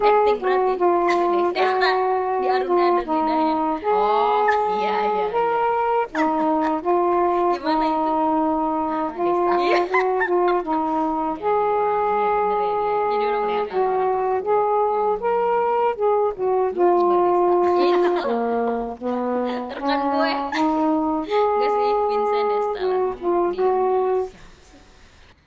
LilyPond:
\new Staff \with { instrumentName = "saxophone" } { \time 4/4 \tempo 4 = 79 gis'8 fis'8 f'4 fis'4. f'8 | dis'4 gis'2 ais'4 | dis'4 f'4 dis'2 | f'4 fis'8 f'8 dis'4 gis'4~ |
gis'2 fis'4 gis'4 | ais'4 gis'8 fis'8 f'2 | ais4 b4 cis'4 dis'4 | gis'2 fis'8 f'8 fis'4 | }